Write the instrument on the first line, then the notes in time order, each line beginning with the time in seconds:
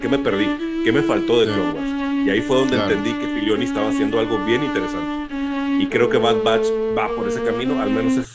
viola
0.00 C#4
0.29 D4
0.58 E4
1.47 D4
1.75 C#4
2.35 D4
3.53 C#4
4.10 D4
5.30 C#4
5.90 A3
7.06 A#3
7.63 C4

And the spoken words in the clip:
¿qué me perdí? ¿Qué me faltó de Clone Wars? Y ahí fue donde entendí que Filioni estaba haciendo algo bien interesante. Y creo que Bad Batch va por ese camino, al menos eso